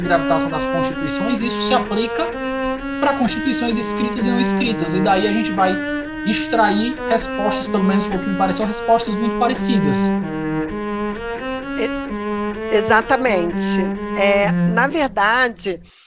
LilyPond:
\new Staff \with { instrumentName = "cello" } { \time 4/4 \tempo 4 = 129 cis'4 c'4 cis'4 gis4 | ais4 c'4 cis'4 dis'4 | gis4 g4 dis4 dis'4 | d'4 dis'2 b8 c'8~ |
c'8 gis4 cis'4 ais4 gis8~ | gis8 g4. dis4 gis4 | ais8 c'8 cis'4 gis4 a4 | ais8 gis8 g4 gis4 f4 | }